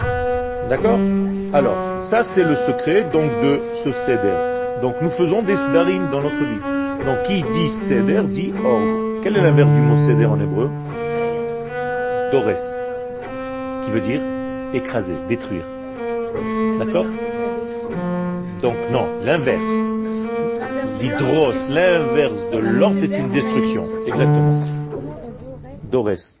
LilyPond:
\new Staff \with { instrumentName = "double bass" } { \time 4/4 \tempo 4 = 77 b4 g4 fis4 b4 | ais4 b2 cis'4 | d'8 cis'8 b8 a8 g4 a4 | d2 ais4 b4~ |
b4 c'2.~ | c'8 ais8 a4 ais4 f4 | ais4 a4 ais8 c'8 d'8 c'8 | ais4 g4 a4 d4 | }